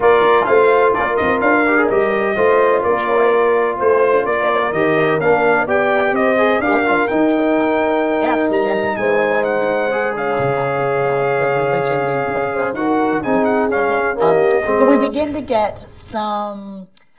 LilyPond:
<<
  \new Staff \with { instrumentName = "trumpet" } { \time 4/4 \tempo 4 = 127 d''4 f''4 d''8 dis''8 f''4 | dis''2 d''2 | c''4 d''4 dis''4 f''4 | g''4 dis''4 f''4 g''4~ |
g''2 ais''4 gis''4 | fis''4. f''2~ f''8~ | f''2. fis''4 | gis''8 fis''8 f''4 dis''2 | }
  \new Staff \with { instrumentName = "horn" } { \time 4/4 ais'4 c''4 ais'2~ | ais'4 c''4 ais'2 | c''4 ais'2. | d''4 c''4 ais'2~ |
ais'2. c''4~ | c''4. cis''2~ cis''8~ | cis''2~ cis''8 c''8 ais'4 | gis'2 g'4 gis'4 | }
  \new Staff \with { instrumentName = "trombone" } { \time 4/4 f'2.~ f'8 g'16 gis'16 | g'4 f'2.~ | f'2 g'4 d'4 | g'4. gis'8 g'8 f'8 dis'4~ |
dis'1~ | dis'4 gis'2.~ | gis'2. fis'4 | dis'4 cis'4 ais4 c'4 | }
  \new Staff \with { instrumentName = "tuba" } { \time 4/4 ais4 a4 ais8 c'8 d'4 | g4 a4 ais2 | a4 ais4 dis4 ais4 | b4 c'4 d'4 dis'4~ |
dis'2 g4 gis4~ | gis2 cis2~ | cis2 cis'4 dis'4 | c'4 cis'2 gis4 | }
>>